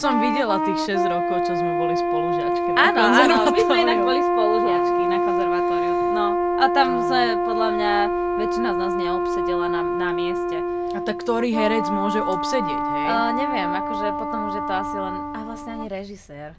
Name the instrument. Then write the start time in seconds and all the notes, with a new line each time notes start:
saxophone
0.01 D4
0.44 D#4
0.88 F4
11.48 D4